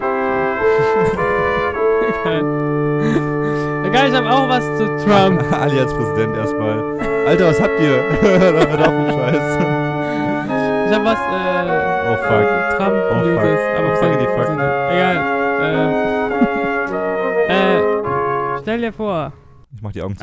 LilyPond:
<<
  \new Staff \with { instrumentName = "trumpet" } { \time 4/4 \tempo 4 = 103 c''2 d''4 cis''4 | d''1~ | d''1 | e''2. fis''4~ |
fis''2 gis''2 | fis''4 f''4 dis''2~ | dis''4 f''2 fis''4 | f''4 dis''2 cis''4 | }
  \new Staff \with { instrumentName = "horn" } { \time 4/4 g'4 a'4 b'4 a'4~ | a'1~ | a'1~ | a'1~ |
a'2 gis'4 cis''4~ | cis''2. c''4~ | c''4 cis''4 gis'2~ | gis'4 ais'4 gis'2 | }
  \new Staff \with { instrumentName = "trombone" } { \time 4/4 e'2 f'4 e'4 | fis'1~ | fis'1 | cis'2. d'4~ |
d'2 dis'4 f'4 | fis'4 gis'4 ais'4 gis'4~ | gis'2 cis'4 dis'4 | cis'4. c'16 ais16 c'4 f'4 | }
  \new Staff \with { instrumentName = "tuba" } { \time 4/4 c'4 a4 gis4 a4 | d1~ | d2. d'4 | a2. d4~ |
d4 d'4 c'4 cis'4 | ais4 gis4 fis4 gis4~ | gis4 cis4 cis'4 c'4 | cis'4 fis4 gis4 cis4 | }
>>